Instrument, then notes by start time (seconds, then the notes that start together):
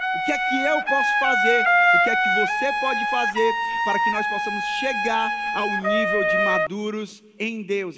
trumpet
0.00 F#5
0.86 G#5
1.24 F#5
1.65 F5
2.06 F#5
2.48 G#5
3.34 A#5
4.14 G#5
5.83 D#5